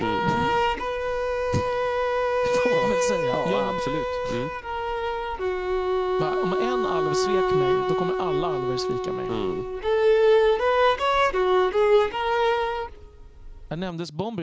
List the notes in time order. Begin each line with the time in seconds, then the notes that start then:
0.00 A#4
0.78 B4
4.62 A#4
5.38 F#4
9.82 A4
10.59 B4
10.98 C#5
11.33 F#4
11.72 G#4
12.11 A#4